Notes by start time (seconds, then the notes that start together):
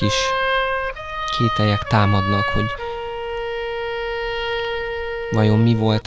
0.00 C5
0.95 D#5
1.85 C#5
2.78 A#4